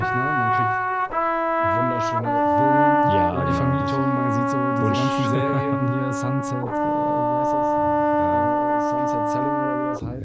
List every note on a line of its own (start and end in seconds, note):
0.00 1.10 F#4
1.11 2.22 E4
2.23 3.33 D4
3.33 6.66 C#4
6.69 9.99 D4